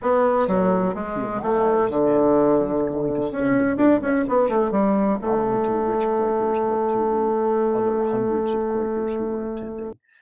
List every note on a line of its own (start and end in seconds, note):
0.02 0.47 B3
0.47 0.94 F#3
0.94 1.41 G#3
1.42 1.89 A3
1.89 3.31 D3
3.31 3.77 C#4
3.77 4.00 D4
4.01 4.24 C#4
4.28 4.48 B3
4.48 4.71 A3
4.71 5.18 G3
5.21 9.93 A3